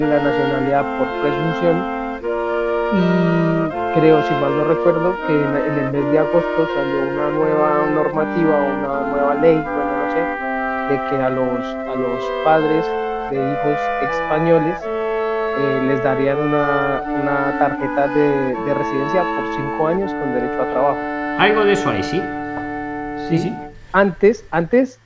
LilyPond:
<<
  \new Staff \with { instrumentName = "flute" } { \time 4/4 \tempo 4 = 81 f''2. d''4 | dis''4 f''4 d''4 dis''4 | d''4 c''2 ais'4 | f''2 e''2~ |
e''4 fis''4 f''4 gis''4 | e''2 fis''2 | gis''4 a''2 fis''4~ | fis''1 | }
  \new Staff \with { instrumentName = "oboe" } { \time 4/4 ais'4 c''2 ais'4~ | ais'4 c''4. ais'4 a'8 | ais'2 a'4 g'4 | f'4 g'2. |
c''2 d''2 | cis''2 d''4 a'4 | b'4 cis''2 a'4~ | a'1 | }
  \new Staff \with { instrumentName = "clarinet" } { \time 4/4 d'4 c'8 f'8 c'4 f'4 | g'4 f'2 dis'4 | f'2. d'4 | c'4 d'4 c'2 |
g'4 a'4 b'2 | a'2. d'4~ | d'4 e'2 d'4~ | d'1 | }
  \new Staff \with { instrumentName = "bassoon" } { \time 4/4 ais4 a2 ais4 | g4 a4 ais4 c'4 | d'8 dis'8 f'4 f4 g4 | a4 b4 c'2~ |
c'8 b8 a4 gis4 e4 | a2 d4 d'8 cis'8 | b4 a2 d4~ | d1 | }
>>